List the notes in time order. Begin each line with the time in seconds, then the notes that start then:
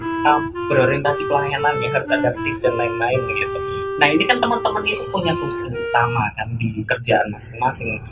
0.00 E4
0.52 F4
1.02 G4
1.54 A4
2.04 D4
2.33 E4
2.60 F4
3.10 G4
5.19 F4
5.70 A#4